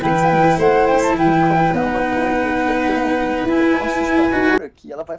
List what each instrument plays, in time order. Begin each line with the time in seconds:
0.00 tuba E3, cello E4, violin B4, flute G5
0.57 tuba A3, violin C5, flute F#5
0.86 flute G5
1.02 flute A5
1.15 tuba E3, violin B4, flute G5
1.72 tuba B3, cello D#4, flute F#5
3.44 tuba E4, cello E4, flute G#5
4.32 tuba D#4, cello F#4